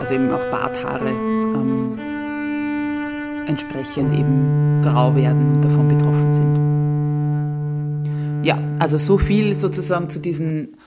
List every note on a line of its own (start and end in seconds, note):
0.00 0.99 B3
0.99 1.97 A3
1.97 3.97 D4
4.00 10.50 D3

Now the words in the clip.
also eben auch Barthaare ähm, entsprechend eben grau werden und davon betroffen sind. Ja, also so viel sozusagen zu diesen